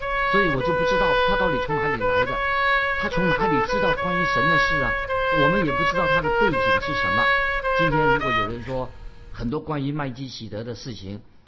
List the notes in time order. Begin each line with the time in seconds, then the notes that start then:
0.00 C#5
0.59 B4
1.68 A4
2.00 B4
2.25 C#5
3.11 B4
3.38 A4
3.68 B4
3.96 C#5
5.08 C5
5.66 C#5
5.93 C5
6.22 A#4
6.52 C5
6.81 C#5
7.63 C5
7.91 A#4
8.19 D#5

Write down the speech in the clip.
所以我就不知道他到底从哪里来的，他从哪里知道关于神的事啊？我们也不知道他的背景是什么。今天如果有人说很多关于麦基喜德的事情，